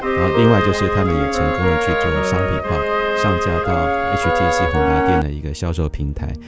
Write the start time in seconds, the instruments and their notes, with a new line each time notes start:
0.00 bassoon C4, clarinet G4, oboe C5, flute D#5
0.32 bassoon A#3
0.55 bassoon G#3, clarinet G#4
1.05 bassoon C#4, oboe C#5, flute F5
1.32 bassoon C4
1.59 bassoon A#3, clarinet A#4
1.86 bassoon G#3
2.12 bassoon F#3, flute D#5
2.62 bassoon G#3, clarinet G#4, oboe C5
3.63 bassoon C#3, oboe C#5, flute F5
4.20 bassoon B3
4.71 bassoon A#3, clarinet C#4, flute F#5